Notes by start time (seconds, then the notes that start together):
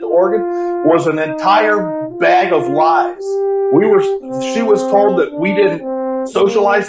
0.00 F4
1.05 D#4
2.10 F4
3.15 G4
4.20 C4
5.26 D4
5.78 C4
6.33 A#3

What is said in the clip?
to Oregon was an entire bag of lies. We were, she was told that we didn't socialize